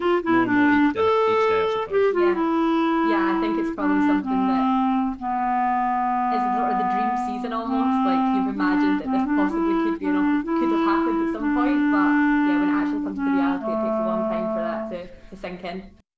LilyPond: \new Staff \with { instrumentName = "clarinet" } { \time 4/4 \tempo 4 = 128 f'8 e'8 d'4 a'2 | g'8 f'8 e'2. | d'4 c'2 b4~ | b1~ |
b16 c'2 d'4 c'8 d'16~ | d'16 e'4 d'4 e'4.~ e'16~ | e'16 d'2.~ d'8. | cis'4 a2. | }